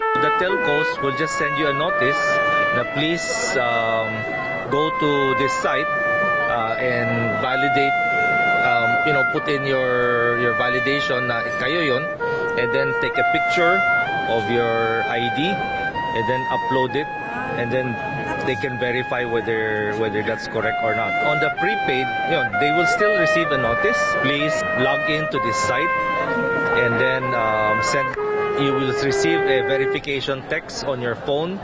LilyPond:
\new Staff \with { instrumentName = "trumpet" } { \time 4/4 \tempo 4 = 64 a'8 b'8 cis''4 d''4 e''4~ | e''4 c''4 d''4 e''4 | f''2 d''2~ | d''4 ais'4 f''4 g''4~ |
g''4 ais''4 gis''2~ | gis''2 f''4 g''4 | f''8 dis''8 d''4 dis''4 c''4 | ais'4 c''4 gis'4 g'4 | }